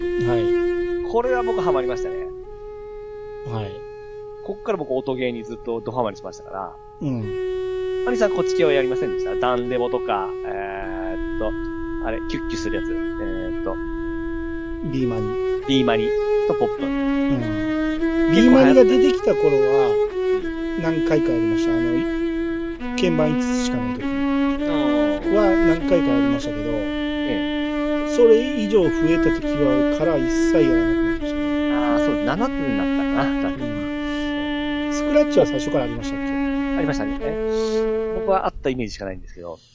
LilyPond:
\new Staff \with { instrumentName = "viola" } { \time 4/4 \tempo 4 = 50 f'4 fis'4 gis'2~ | gis'2 fis'2~ | fis'4 e'2.~ | e'8 fis'8 gis'4 cis'8 dis'8 e'8 fis'8 |
gis'8. fis'16 e'2 b4 | cis'8 d'8 e'8 cis'8 d'2 | e'8 d'8 e'4 d'4 cis'4 | d'2 cis'4 a4 | }